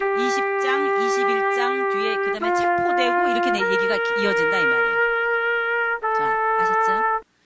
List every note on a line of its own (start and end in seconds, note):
0.00 2.38 G4
2.41 3.58 F4
3.58 5.98 A#4
6.02 7.22 A4